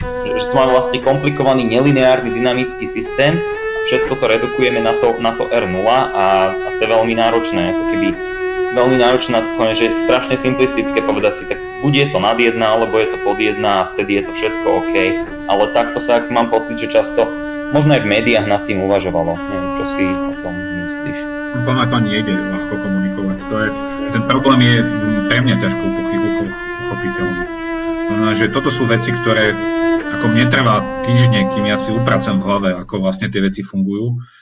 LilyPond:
\new Staff \with { instrumentName = "cello" } { \time 4/4 \tempo 4 = 59 b4 fis'2 gis'8 a'8 | gis'4 fis'2 e'4 | fis'4 e'4 cis'4 fis'4~ | fis'2 e'4 d'4~ |
d'2. cis'4 | d'2. cis'4 | d'4 e'4 f'4 e'4 | f'4 e'8 d'8 c'2 | }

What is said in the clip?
že, že tu máme vlastne komplikovaný nelineárny dynamický systém a všetko to redukujeme na to, na to R0 a, a to je veľmi náročné, ako keby veľmi náročné na to povedať, že je strašne simplistické povedať si, tak buď je to nad jedna, alebo je to pod jedna a vtedy je to všetko OK. Ale takto sa mám pocit, že často možno aj v médiách nad tým uvažovalo. Neviem, čo si o tom myslíš. Podľa to nejde ľahko komunikovať. To je, ten problém je pre mňa ťažko uchopiteľný. Znamená, že toto sú veci, ktoré ako mne trvá týždne, kým ja si upracujem v hlave, ako vlastne tie veci fungujú.